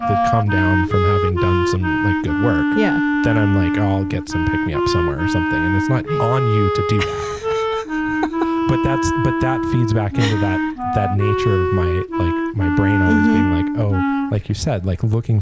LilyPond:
\new Staff \with { instrumentName = "clarinet" } { \time 4/4 \tempo 4 = 134 ais4 dis'4 gis'4 f'4 | dis'4 d'2.~ | d'4. dis'4 f'4 dis'8~ | dis'4. gis'2~ gis'8~ |
gis'8 a'4 dis'4 e'4.~ | e'2~ e'8 cis'8 dis'4 | b4 fis'2 e'4 | d'2. cis'4 | }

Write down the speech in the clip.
the come down from having done some like good work Yeah. then I'm like, oh, I'll get some pick me up somewhere or something. And it's not on you to do that. but that's, but that feeds back into that, that nature of my, like, my brain always being like, oh, like you said, like looking